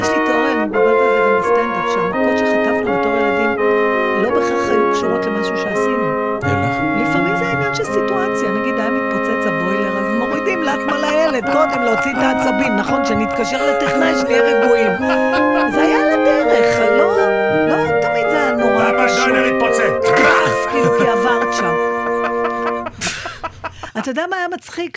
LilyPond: <<
  \new Staff \with { instrumentName = "trumpet" } { \time 4/4 \tempo 4 = 84 dis''4 f''4 cis''4 dis''4 | f''4 dis''4 cis''4 dis''4~ | dis''4 f''2 dis''4~ | dis''1 |
f''4 fis''4 f''2 | g''4 gis''4 g''4 f''4 | g''8. gis''16 f''4 g''8 f''8 dis''4 | f''8 dis''8 d''2. | }
  \new Staff \with { instrumentName = "horn" } { \time 4/4 ais'4 c''4 ais'4 gis'4~ | gis'4. fis'8 f'4 ais'4 | gis'1~ | gis'1~ |
gis'2. cis''4~ | cis''4 c''4 ais'8 c''8 d''4 | dis''4 d''2 c''4~ | c''4 ais'2. | }
  \new Staff \with { instrumentName = "trombone" } { \time 4/4 fis'4 f'2 dis'4 | cis'4 c'4 cis'2 | c'4 cis'2 c'4~ | c'1 |
cis'4 dis'4 cis'4 gis'4 | ais'4 dis'8 f'8 g'8 gis'8 ais'4~ | ais'4. gis'8 g'2 | f'1 | }
  \new Staff \with { instrumentName = "tuba" } { \time 4/4 dis'4 a4 ais4 c'4 | cis'4 gis4 ais8 gis8 fis4 | gis4 cis8 dis8 f8 cis8 gis4~ | gis1 |
cis'4 c'4 cis'4. c'8 | ais4 c'8 d'8 dis'4 ais8 gis8 | g8 dis8 ais4 b4 c'8 ais8 | a4 ais2. | }
>>